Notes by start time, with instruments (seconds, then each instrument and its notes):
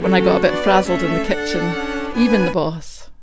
0.00 cello F#3, viola C#4, violin F#4 A4
0.43 cello B3, viola D4, violin D5
0.64 viola G4, violin B4
0.83 cello A3, viola C#4, violin A4 E5
1.26 cello D4, viola D4, violin F#5
1.69 cello C#4
2.11 cello B3, violin B4 G#5